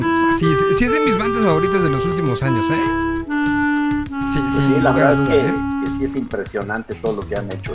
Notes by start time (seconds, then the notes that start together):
0.00 E4
0.40 G4
0.84 A4
1.21 G4
2.43 E4
3.26 D4
4.08 C#4